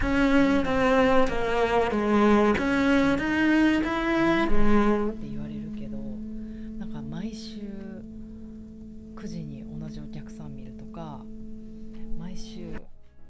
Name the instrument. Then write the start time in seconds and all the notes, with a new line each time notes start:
cello
0.01 C#4
0.65 C4
1.28 A#3
1.91 G#3
2.58 C#4
3.18 D#4
3.84 E4
4.47 G#3
5.10 A3